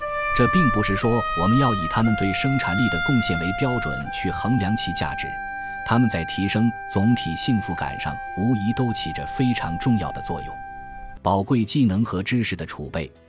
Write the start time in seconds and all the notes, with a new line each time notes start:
0.00 D5
1.01 D#5
2.03 F5
4.04 G5